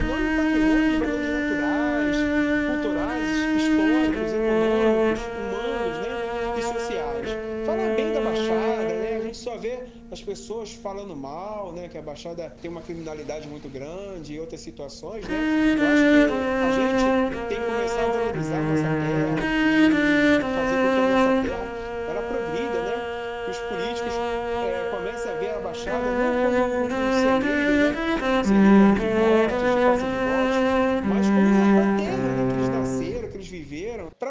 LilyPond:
\new Staff \with { instrumentName = "cello" } { \time 4/4 \tempo 4 = 58 dis'4 d'2 dis'4 | a4 ais2 a4~ | a4 ais2.~ | ais2~ ais8. dis'8 d'8 c'16~ |
c'8. ais4 dis4 dis'8 d'8 c'16~ | c'8. ais2.~ ais16~ | ais4 b4 c'8 d'8 e'16 c'16 g8 | a8 b8 c'4 g4 c4 | }